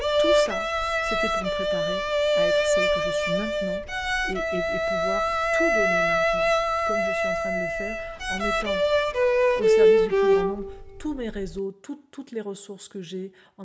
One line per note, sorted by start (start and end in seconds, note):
0.00 0.48 D5
0.49 1.43 E5
1.43 3.83 D5
3.88 4.34 F#5
4.34 8.18 E5
8.19 8.39 F#5
8.39 8.63 E5
8.65 9.13 D5
9.13 9.61 B4
9.61 10.09 A4
10.10 10.58 G4